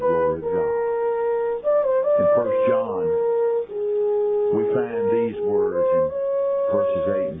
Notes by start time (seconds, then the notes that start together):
0.00 B4
0.42 A#4
1.63 D5
1.83 C5
2.03 D5
2.44 C5
2.85 A#4
3.69 G#4
4.89 A#4
5.32 G#4
5.71 C5
6.09 C#5